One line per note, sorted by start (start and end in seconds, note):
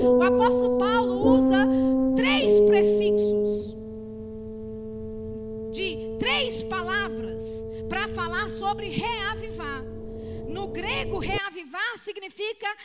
0.00 1.20 B3
1.22 2.41 C4
2.41 3.58 G#3
3.58 11.38 A3